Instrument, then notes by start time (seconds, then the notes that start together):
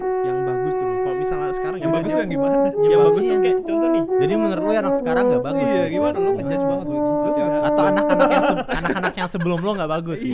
horn
0.00 F#4
1.80 E4
2.03 D#4
2.27 C#4
2.73 G#4
3.17 F#4
3.63 E4
4.07 F#4
4.30 E4
4.54 D#4
4.78 C#4
4.99 B3
5.44 C#4
5.92 D4
6.14 G4
6.38 C#4
6.82 D4